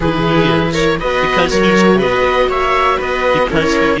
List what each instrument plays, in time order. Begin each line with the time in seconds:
0.00 cello E3, viola E4 G#4, oboe B4
0.73 viola A#4, oboe C#5
0.99 cello B3, viola F#4 B4, oboe D#5
1.49 cello F#3, viola A#4, oboe C#5
1.98 cello B3, viola B4, oboe D#5
2.47 cello A#3, viola C#5, oboe E5
2.97 cello B3, viola B4, oboe D#5
3.49 cello C#4, viola E4 A#4, oboe C#5